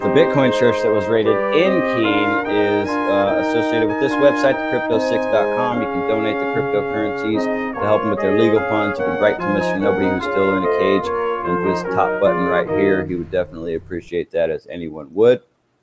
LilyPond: <<
  \new Staff \with { instrumentName = "trumpet" } { \time 4/4 \tempo 4 = 147 c''2. d''4 | dis''4 f''4 g''4 gis''4 | g''4. gis''4. g''4 | gis''2 f''2~ |
f''2 dis''4 cis''4 | dis''4 f''4 fis''4 gis''4 | fis''4 f''4 dis''4 cis''4 | c''4 ais'4 d''4 dis''4 | }
  \new Staff \with { instrumentName = "horn" } { \time 4/4 g'4 c''2 b'4 | c''4 ais'2.~ | ais'1 | c''2 gis'2~ |
gis'2. ais'8 cis''8~ | cis''8 c''8 cis''2 c''4 | ais'4 gis'8 ais'8 c''4 ais'4 | a'4 ais'4 gis'4 fis'4 | }
  \new Staff \with { instrumentName = "trombone" } { \time 4/4 dis'2. g'4~ | g'4 f'4 dis'4 f'4 | dis'2 f'4 dis'4~ | dis'2 cis'2~ |
cis'2 dis'4 f'4 | gis'2 cis'8 dis'8 f'8 dis'8 | cis'8 dis'8 f'2.~ | f'8 dis'8 cis'8 dis'8 f'4 ais4 | }
  \new Staff \with { instrumentName = "tuba" } { \time 4/4 c'4 gis2 g4 | c'4 d'4 dis'4 d'4 | dis'2 d'4 dis'4 | c'4 gis4 cis'2 |
cis4 cis'4 c'4 ais4 | gis4 cis'4 ais4 f4 | ais8 c'8 cis'4 a4 ais4 | f4 fis4 f4 dis4 | }
>>